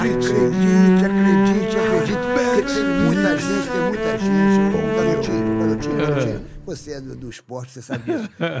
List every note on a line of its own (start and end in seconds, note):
0.00 0.51 B2
0.51 1.04 F#3
1.04 1.55 G3
1.55 2.08 A3
2.11 2.62 B3
2.62 3.13 C#4
3.13 3.40 D4
3.40 3.66 C#4
3.67 3.93 B3
3.95 4.19 A3
4.19 4.71 G3
4.71 5.24 A3
5.26 5.79 A2
5.79 6.32 D3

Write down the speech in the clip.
Acredite, acredite, acredite. Porque tem muita gente, tem muita gente. Bom garotinho, dia. garotinho, garotinho. Você é do, do esporte, você sabe disso.